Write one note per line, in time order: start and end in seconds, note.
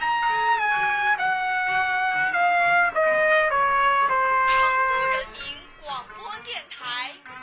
0.00 0.58 A#5
0.58 1.16 G#5
1.18 2.32 F#5
2.32 2.91 F5
2.94 3.50 D#5
3.50 4.08 C#5
4.09 5.25 C5